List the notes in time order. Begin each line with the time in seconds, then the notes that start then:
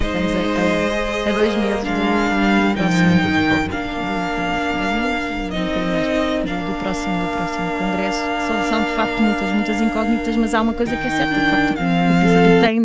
0.00 G#3 D#4 C5 D#5
0.89 G#4
1.41 A#3
1.82 G#3 D4 A#4 F5
2.31 G3
2.74 F3 D#4 G5
3.23 D#3
3.71 A#3 D4 F5
5.50 C4 D#4 D#5
6.45 A#3 D4 F5
10.86 D#3 D#4 G5
11.30 D4
11.75 F3 C4 F5
12.23 A4